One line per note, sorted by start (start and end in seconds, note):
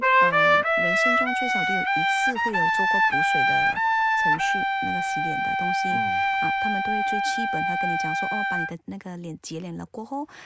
0.01 0.31 C5
0.31 0.62 D5
0.63 1.26 E5
1.26 1.85 F#5
1.85 2.32 G5
2.35 2.51 A#5
2.53 3.11 A5
3.11 3.74 G5
3.75 4.38 A5
4.38 8.72 G5